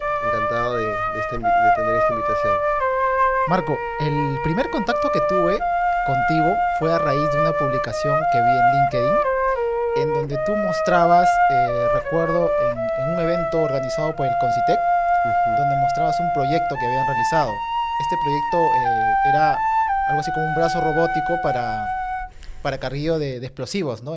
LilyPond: \new Staff \with { instrumentName = "flute" } { \time 4/4 \tempo 4 = 86 d''4 dis''4 f''8 dis''8 d''4 | c''4 ais'2 d''4 | f''4.~ f''16 d''4. dis''8 f''16~ | f''8. d''8 c''8 ais'4 dis''4 f''16~ |
f''8. d''8 cis''8 d''8 e''4.~ e''16~ | e''16 f''2.~ f''8. | a''4 ais''4. a''8 g''4 | a''8 g''8 fis''2. | }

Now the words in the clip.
Encantado de, este de tener esta invitación. Marco, el primer contacto que tuve contigo fue a raíz de una publicación que vi en LinkedIn en donde tú mostrabas, eh, recuerdo, en, un evento organizado por el Concitec, donde mostrabas un proyecto que habían realizado. Este proyecto eh, era algo así como un brazo robótico para, para carrillo de, explosivos, ¿no?